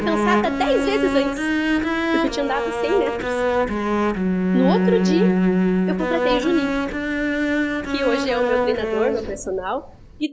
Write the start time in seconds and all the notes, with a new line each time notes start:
0.00 G#3
0.44 C#4
1.36 D#4
1.83 E4
2.27 A#3
3.21 B3
3.68 G#3
4.15 F#3
5.99 B3
6.42 C#4
6.91 D4
7.84 C#4
8.28 B3
8.77 A3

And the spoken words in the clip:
eu cansada dez vezes antes. Porque eu tinha andado 100 metros. No outro dia, eu contratei o Juninho, que hoje é o meu treinador, meu personal. E